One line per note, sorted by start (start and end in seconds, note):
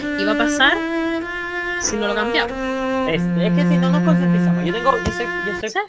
0.00 0.61 D4
0.61 1.22 E4
1.22 1.84 F4
1.89 2.49 A#3
2.49 3.11 C4
3.14 4.67 F3
4.67 5.61 F4